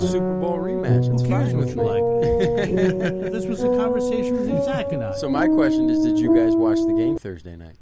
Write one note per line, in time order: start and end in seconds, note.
0.00 0.87 F#3
0.87 1.77 B2
1.77 2.66 A#3
2.70 3.58 F#3
3.58 4.48 B3
4.48 5.34 C#4
5.34 6.24 D#4
6.26 7.15 E4